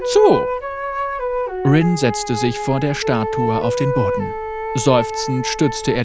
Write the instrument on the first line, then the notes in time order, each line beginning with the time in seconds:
flute
0.00 B4
0.60 C#5
1.19 B4
1.46 F#4
1.79 G#4
3.01 A4
3.61 B4
4.19 A4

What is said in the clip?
zu. Rin setzte sich vor der Statue auf den Boden. Seufzend stützte er